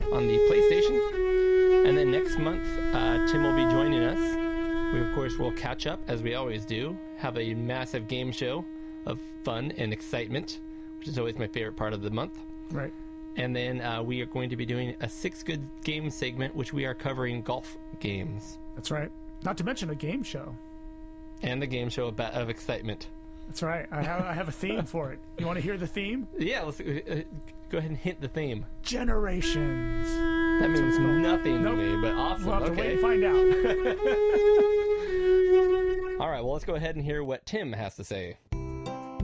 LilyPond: \new Staff \with { instrumentName = "viola" } { \time 4/4 \tempo 4 = 53 gis'4 fis'4 e'2~ | e'4 dis'2.~ | dis'1~ | dis'1~ |
dis'1~ | dis'1~ | dis'2 e'2~ | e'4 fis'4 gis'4 fis'4 | }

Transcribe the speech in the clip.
on the PlayStation. And then next month, uh, Tim will be joining us. We, of course, will catch up as we always do, have a massive game show of fun and excitement, which is always my favorite part of the month. Right. And then uh, we are going to be doing a six good game segment, which we are covering golf games That's right. Not to mention a game show. and the game show of, of excitement. That's right. I have I have a theme for it. You want to hear the theme? Yeah, let's uh, go ahead and hint the theme. Generations. That means nothing Nope. to me, but awesome. We'll have to wait okay. and find out. All right, well, let's go ahead and hear what Tim has to say.